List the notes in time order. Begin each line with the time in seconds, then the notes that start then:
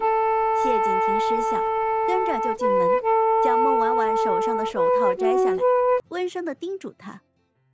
0.00 A4
2.59 B4
3.01 A4
4.74 B4
5.15 F#4
5.57 B4